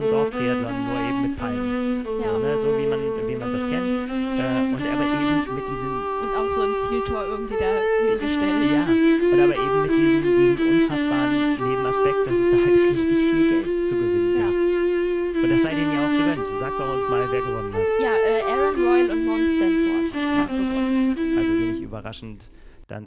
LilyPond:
\new Staff \with { instrumentName = "viola" } { \time 4/4 \tempo 4 = 88 a8 b8 cis'4 b4 a4~ | a4 b4 c'4 d'4 | g'2. a'4 | d'4 e'8 f'8 g'8 e'8 f'8 e'8 |
d'4 g'4 f'4 e'4 | f'2~ f'8 e'8 d'4 | g'2 a'4 g'8 f'8 | e'4. d'8 c'4 e'4 | }